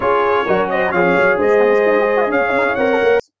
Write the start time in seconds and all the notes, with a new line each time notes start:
0.00 C#4 F4 G#4 C#5
0.46 F#3 F#4 A#4
0.69 C5 D#5
0.91 F3 G#4 C#5 F5
1.16 F#3
1.37 G#3 C5 D#5
2.30 C#4 C#5 F5
2.75 C4 A#4 F#5
3.02 A#3